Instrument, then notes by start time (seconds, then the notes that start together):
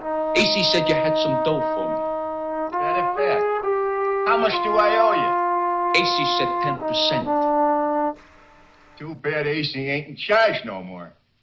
trombone
0.00 D#4
2.71 F4
3.15 G#4
3.62 G4
4.51 F4
6.80 D#4
7.24 D4